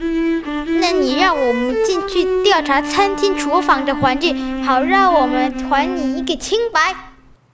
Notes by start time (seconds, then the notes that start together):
0.00 E4
0.45 D4
0.66 E4
0.86 F#4
1.09 D4
1.31 B4
1.71 A4
1.93 G4
2.11 F#4
2.57 D4
4.23 C4
5.09 D4
5.51 C4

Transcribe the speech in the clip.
那你让我们进去调查餐厅厨房的环境，好让我们还你一个清白。